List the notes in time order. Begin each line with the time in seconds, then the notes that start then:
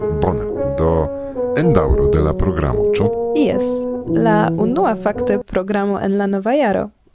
0.00 G#3
0.55 C#4
1.35 B3
1.62 A#3
1.91 G#3
2.16 F#3
2.71 G#3
3.00 A#3
3.51 B3
4.07 E3
4.59 F#3
5.15 B3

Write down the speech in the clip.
Bone, do endauro de la programo, ĉu? Yes, la unua fakte programo en la nova jaro,